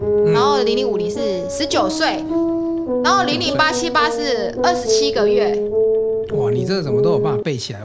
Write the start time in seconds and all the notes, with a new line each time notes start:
0.00 G#3
1.15 C#4
1.73 D#4
2.29 E4
2.86 B3
3.45 C#4
3.70 B3
3.97 A#3
4.57 B3
4.85 A3
5.15 G#3
5.70 A3
6.30 G#3
6.55 F#3
6.86 G#3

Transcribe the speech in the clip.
嗯、然后零零五零是十九岁，然后零零八七八是二十七个月。哇，你这个怎么都有办法背起来？